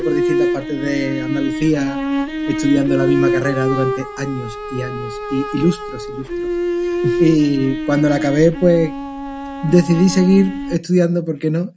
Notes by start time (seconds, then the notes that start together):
0.00 F4
0.60 D#4
1.74 C#4
2.27 D#4
2.86 F4
3.43 G4
3.99 G#4
6.28 F4
7.38 D#4
8.53 C#4